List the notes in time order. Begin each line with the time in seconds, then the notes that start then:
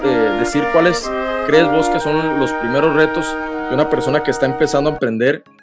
0.00 D4 A#4 F5
0.28 F4
0.51 A#3 A#4 D5
1.01 C4 G4 C5 D#5
1.26 G#4
1.50 D4 G4 A#4 F5
1.77 F4
1.99 D#4 G5
2.99 D#3
3.51 F#5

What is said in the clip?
eh, decir cuáles crees vos que son los primeros retos de una persona que está empezando a emprender